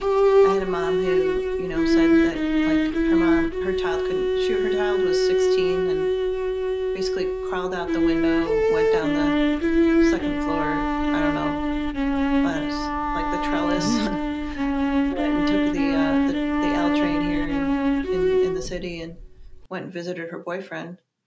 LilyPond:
\new Staff \with { instrumentName = "viola" } { \time 4/4 \tempo 4 = 103 g'4 fis'2 e'4 | dis'4 e'4 fis'2~ | fis'1~ | fis'4. e'4 a'4 d'8~ |
d'8 e'4 d'2~ d'8~ | d'8 cis'4 d'2~ d'8~ | d'4 cis'4 d'4 cis'4 | d'2 cis'4 fis'4 | }